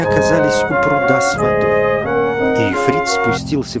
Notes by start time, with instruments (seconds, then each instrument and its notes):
0.00 tuba G#3, trombone D#4, horn C5, trumpet G#5
0.37 trumpet F#5
0.68 tuba C#4, trombone F4, horn C#5, trumpet F5
1.01 trombone F#4
1.36 tuba G#3, trombone G#4, horn C5, trumpet D#5
2.03 tuba A#3, trombone C#4, horn A#4, trumpet F#5
2.39 tuba C4, trombone D#4
2.71 tuba C#4, trombone F4, horn G#4, trumpet F5
3.06 trombone F#4, horn A#4